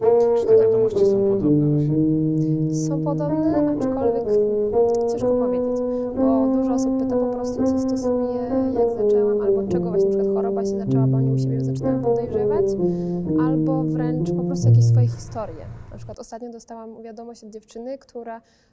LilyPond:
\new Staff \with { instrumentName = "tuba" } { \time 4/4 \tempo 4 = 127 ais4 a4 g4 d4 | dis2. dis'8 d'8 | c'8 ais8 gis4 ais4 b4~ | b4 c'2 b4 |
c'4 b4 c'8 ais8 gis4 | g8 f8 g2 c4~ | c4 c'8 ais8 gis8 g8 f4 | dis2 f4 ais,4 | }